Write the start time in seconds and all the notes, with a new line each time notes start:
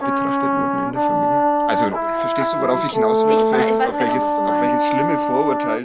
0.00 C#4
0.93 D4
1.94 E4
2.92 A3
3.88 D4